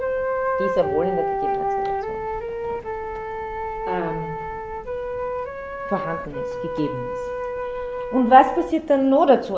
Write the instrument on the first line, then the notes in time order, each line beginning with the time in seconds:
flute
0.00 C5
0.81 G4
2.01 A4
2.40 A#4
2.83 A4
4.85 B4
5.45 C#5
6.32 B4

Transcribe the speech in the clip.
die sehr wohl in der Gegebenheitsrelation ähm, vorhanden ist, gegeben ist. Und was passiert dann noch dazu?